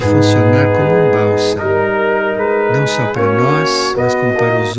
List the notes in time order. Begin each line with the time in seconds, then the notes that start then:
0.00 G#2 B3 D#4 G#4
0.79 G#3
1.57 G3 D#4 A#4
2.36 G#3 B4
2.77 G#4
3.15 A#3 C#4 F#4 C#5
3.95 B3 D#5
4.35 A#3 D#4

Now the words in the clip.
funcionar como um bálsamo, não só para nós, mas como para os